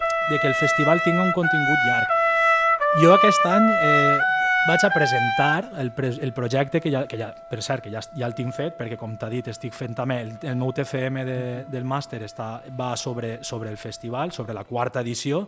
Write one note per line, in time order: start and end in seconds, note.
0.00 1.38 E5
1.41 2.08 F#5
2.08 2.78 E5
2.79 3.49 D5
3.49 4.19 E5
4.19 4.88 F#5
4.89 5.58 G5
5.58 14.65 E5